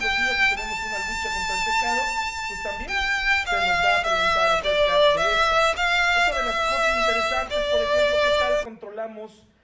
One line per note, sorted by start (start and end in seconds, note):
0.00 0.56 G5
0.56 2.87 A5
2.87 3.45 G5
3.46 4.03 F5
4.03 4.61 E5
4.63 5.17 D5
5.17 5.75 E5
5.76 6.31 F5
6.31 7.47 E5
7.50 8.65 D5